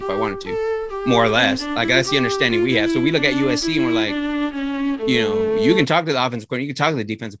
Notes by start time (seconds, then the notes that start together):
0.00 G4
0.45 A4
0.89 G4
1.34 C4
1.59 D4
1.81 E4
1.92 F4
2.05 G4
2.49 F4
2.69 E4
3.16 D4
3.62 E4
4.06 D4
4.51 C#4
4.98 A3